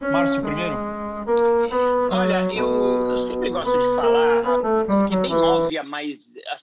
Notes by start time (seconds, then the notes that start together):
0.01 C#4
0.42 G#3
1.26 A#3
1.70 B3
2.10 F#3
2.54 B2
3.64 B3
4.01 A#3
4.43 B3
4.62 A3
4.88 G3
5.10 F#3
5.28 E3